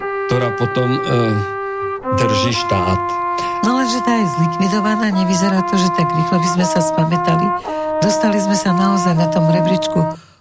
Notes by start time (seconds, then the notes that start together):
0.00 G4
2.03 C4
2.53 F4
5.11 E4
5.56 F4
6.60 D#4
7.10 F4
7.67 D#4
8.66 F4
9.15 D#4